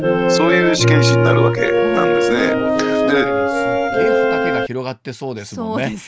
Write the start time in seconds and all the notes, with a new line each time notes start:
0.00 F3 C4 A4 C5
0.40 C#4
0.59 D#4
0.76 A#2 C#4 F4 A#4
1.55 A#3 F4 A#4 C#5
2.35 C4 D#4 D#5
2.74 G#4
3.12 C#4 F5
3.51 A#4
3.89 A3 C4 C5